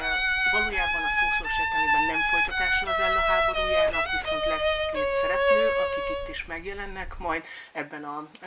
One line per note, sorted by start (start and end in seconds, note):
0.00 0.71 F#5
0.72 1.43 G#5
1.43 2.13 A5
2.13 2.48 G#5
2.50 2.86 F#5
2.86 3.53 E5
3.53 3.88 D#5
3.93 4.05 E5
4.05 4.23 F#5
4.24 4.94 D#5
4.94 6.35 C#5